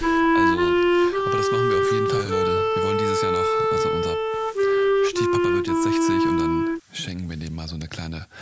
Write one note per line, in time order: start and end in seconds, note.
0.01 0.56 E4
0.56 1.11 F4
1.11 2.24 G4
2.27 4.54 A4
4.54 5.11 G4
5.12 5.64 F4
5.64 6.77 E4